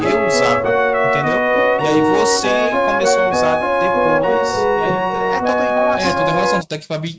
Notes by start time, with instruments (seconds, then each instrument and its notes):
0.00 tuba C#4, trombone G#4, horn C#5, trumpet E5
0.32 tuba B3
0.63 tuba A#3, trombone F#4, trumpet F#5
0.93 trumpet E5
1.21 tuba B3, horn B4, trumpet D#5
1.54 tuba C#4
1.79 tuba D#4, horn A#4, trumpet A#5
2.12 tuba C#4
2.42 tuba B3, horn D#5, trumpet G#5
2.71 tuba C#4, trombone F4, horn C#5
3.00 tuba A#3, trombone F#4, trumpet F#5
3.31 tuba B3, horn D#5, trumpet G#5
3.60 tuba C#4, trombone F4, horn C#5
3.94 tuba B3
4.22 tuba A#3, trombone F#4, trumpet A#5
4.50 tuba G#3, horn B4
4.83 tuba F#3, horn C#5
5.10 horn A#4
5.39 tuba B3, horn D#5, trumpet G#5
6.02 tuba C#4, trombone F4, horn C#5
6.31 horn B4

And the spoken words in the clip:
eu usava, entendeu? E aí você começou a usar depois, e aí é toda enrolação. É, toda enrolação, tem que